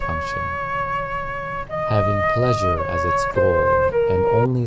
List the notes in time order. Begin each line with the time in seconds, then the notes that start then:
0.00 C#5
1.68 D#5
2.77 C#5
3.35 C5
3.91 A#4